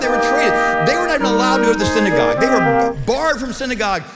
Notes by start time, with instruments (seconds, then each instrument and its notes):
0.00 bassoon D#3, clarinet A#3, oboe G4, flute D#5
1.16 bassoon G3, clarinet D#4, oboe A#4, flute A#4
1.77 bassoon G#3, oboe G#4, flute C5
2.09 bassoon A#3, flute D5
2.34 bassoon C4, clarinet C4, oboe G4, flute D#5
2.63 bassoon A#3, flute F5